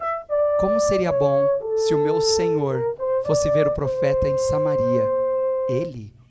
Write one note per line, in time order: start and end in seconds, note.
0.00 0.26 E5
0.29 1.06 D5
1.06 1.60 C#5
1.60 2.68 A4
2.69 2.96 A#4
2.99 3.24 C5
3.24 3.78 D5
3.81 5.95 C5